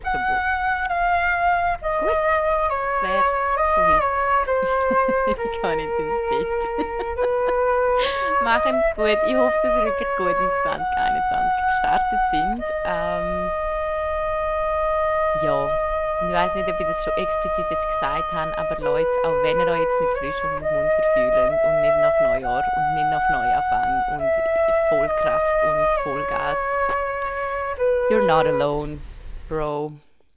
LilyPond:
\new Staff \with { instrumentName = "flute" } { \time 4/4 \tempo 4 = 67 fis''4 f''4 dis''4 cis''4 | dis''8 cis''8 c''4 ais'2 | b'4 cis''8 dis''16 e''16 dis''4 cis''4 | fis''2 dis''2~ |
dis''1~ | dis''4 b'4. cis''8 dis''4 | e''4 fis''2 e''4 | dis''4 cis''2 b'4 | }